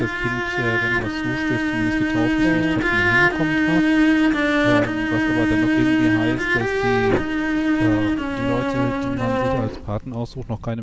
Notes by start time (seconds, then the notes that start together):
0.00 F4
1.02 D#4
2.82 F4
3.31 D#4
4.33 D4
4.85 D#4
6.38 F4
6.60 G4
7.17 D#4
8.17 C#4
9.17 C4